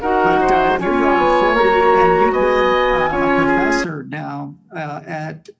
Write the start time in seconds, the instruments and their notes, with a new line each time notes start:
0.00 bassoon D#4, clarinet F#4, oboe A#4, flute F#5
0.40 oboe C5
0.79 bassoon C#4, clarinet F4, oboe C#5, flute G#5
1.17 bassoon B3
1.53 bassoon A#3, clarinet F#4, flute A#5
2.32 bassoon B3, oboe D#5, flute G#5
3.09 bassoon C#4, clarinet F4, oboe C#5
3.47 oboe G#4